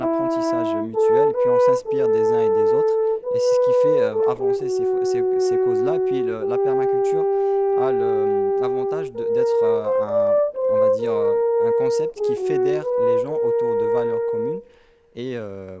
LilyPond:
\new Staff \with { instrumentName = "horn" } { \time 4/4 \tempo 4 = 131 e'2 a'4 b'4 | a'2. b'4~ | b'4 a'8 g'8 fis'2~ | fis'2 g'2~ |
g'1 | ais'4. c''8 d''4 c''4 | ais'2~ ais'8 gis'8 fis'4 | b'4 ais'2. | }